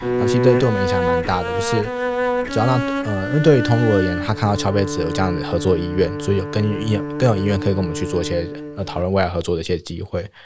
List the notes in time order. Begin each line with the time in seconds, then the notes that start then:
0.01 B2
0.62 B3
1.26 A#3
1.83 B3
2.47 C#4
3.05 D4
4.30 D3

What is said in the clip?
然后其实这对我们影响蛮大的，就是只要让呃，因为对于通路而言，他看到消费者有这样的合作意愿，所以有更意更有意愿可以跟我们去做一些呃讨论未来合作的一些机会。